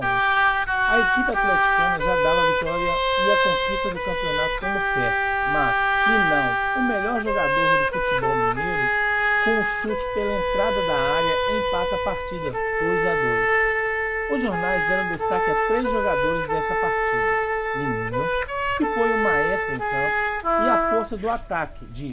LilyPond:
\new Staff \with { instrumentName = "oboe" } { \time 4/4 \tempo 4 = 91 g'4 fis'4 g'4 b'4 | c''2 b'4 g'4~ | g'2. c''4 | b'8 a'8 gis'2 b'4~ |
b'2. a'4~ | a'2 gis'4 a'4 | b'4 a'2~ a'8 b'8 | cis''8 a'4. gis'4 e'4 | }